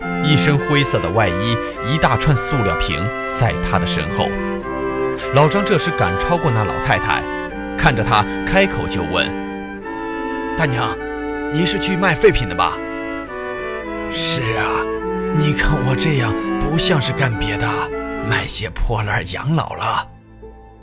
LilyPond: <<
  \new Staff \with { instrumentName = "trumpet" } { \time 4/4 \tempo 4 = 104 f''4 c''4 d''4 e''4 | f''4 e''4 d''2 | c''4 e''4 g''4 a''4~ | a''4 g''2.~ |
g''4 a''4. g''8 fis''4~ | fis''2 e''4 d''4 | e''4 cis''4 a'4 b'4 | cis''4 d''8 e''8 fis''4 e''4 | }
  \new Staff \with { instrumentName = "viola" } { \time 4/4 a'2 b'4 c''4 | d''4 c''2 b'4 | g'4 c''4 d''4 e''4 | d''8 c''8 ais'2.~ |
ais'4 a'2.~ | a'2. b'4~ | b'4 a'2 g'8 fis'8 | e'4 fis'8 g'8 a'4. g'8 | }
  \new Staff \with { instrumentName = "clarinet" } { \time 4/4 c'4 f'2 g'4~ | g'2 a'4 g'8 f'8 | e'4 g'2. | fis'4 d'2.~ |
d'4 e'2 d'4~ | d'2 e'4 fis'4 | e'2~ e'8 d'4. | cis'8 b8 a4 d'4 cis'4 | }
  \new Staff \with { instrumentName = "cello" } { \time 4/4 f4 f'8 e'8 d'4 c'4 | b4 c'4 f4 g4 | c4 c'4 b4 c'4 | d'4 g2.~ |
g4 cis'2 d'4~ | d'2 cis'4 b8 a8 | gis8 e8 a4 fis4 g4 | a8 g8 fis8 e8 d4 a4 | }
>>